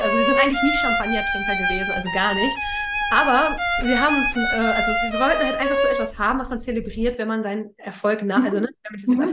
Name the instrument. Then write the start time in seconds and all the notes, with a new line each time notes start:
violin
0.00 C#5
0.53 F5
1.02 G5
2.05 A#5
2.56 G#5
3.57 F5
3.84 F#5
4.07 G#5
4.35 F#5
4.60 F5
5.11 D#5
5.61 C#5